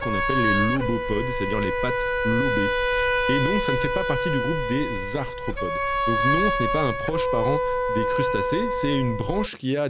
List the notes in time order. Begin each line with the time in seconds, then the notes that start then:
0.00 C#5
0.79 B4
5.56 C#5
7.11 B4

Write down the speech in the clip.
qu'on appelle les lobopodes, c'est-à-dire les pattes lobées. Et donc, ça ne fait pas partie du groupe des arthropodes. Donc non, ce n'est pas un proche parent des crustacés, c'est une branche qui a